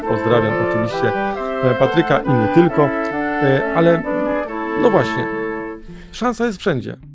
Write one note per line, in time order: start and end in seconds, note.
0.00 0.44 A3
0.00 0.45 E4
0.00 0.89 A4
0.00 0.47 C5
0.45 0.91 F3
0.45 0.89 F4
0.45 0.91 D5
0.89 1.13 E3
0.89 1.76 G4
0.89 1.33 B4
0.89 1.35 G5
1.13 1.35 G3
1.35 1.81 C4
1.35 2.23 C5
1.35 1.77 E5
1.76 1.90 B3
1.76 2.21 A4
1.76 2.22 F#5
1.90 2.24 A3
2.22 2.68 B3
2.22 2.66 D4
2.22 2.67 B4
2.22 2.68 G5
2.67 3.10 C#4
2.67 3.13 E4
2.67 4.23 A4
2.67 3.11 E5
3.10 3.55 D4
3.10 3.58 D4
3.10 3.56 F#5
3.57 4.01 A3
3.57 4.02 C#4
3.57 4.03 E5
4.02 4.44 B3
4.02 4.46 D4
4.02 4.47 D5
4.25 4.46 G#4
4.44 5.77 A3
4.44 5.81 E4
4.44 5.80 A4
4.44 5.81 C#5